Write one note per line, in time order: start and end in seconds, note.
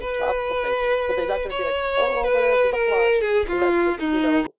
0.00 1.49 B4
1.50 2.23 C#5
2.23 2.72 B4
2.72 3.21 A#4
3.21 3.45 G#4
3.48 3.97 F4
3.99 4.47 D#4